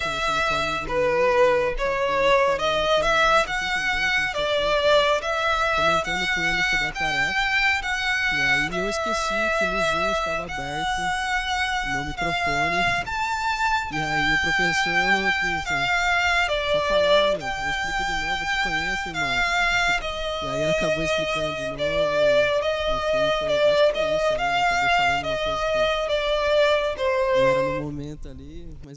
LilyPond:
\new Staff \with { instrumentName = "violin" } { \time 4/4 \tempo 4 = 69 e''4 b'4 cis''4 dis''8 e''8 | fis''4 d''4 e''4 fis''4 | g''4 fis''4 e''2 | fis''2 f''4 a''4 |
g''2 f''4 d''4 | g''2 f''4 dis''4~ | dis''4 d''4 dis''4 d''8 dis''8 | f''4 dis''4 d''4 c''4 | }